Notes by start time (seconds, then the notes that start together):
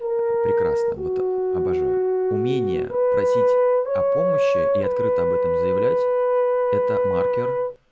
0.00 A#4
0.97 F#4
2.89 B4
3.85 C#5
4.82 B4